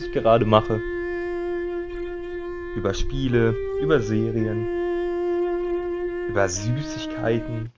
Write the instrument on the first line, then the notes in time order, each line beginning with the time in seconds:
viola
0.00 F4
3.28 G4
4.37 F4
6.54 D#4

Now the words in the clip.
ich gerade mache, über Spiele, über Serien, über Süßigkeiten,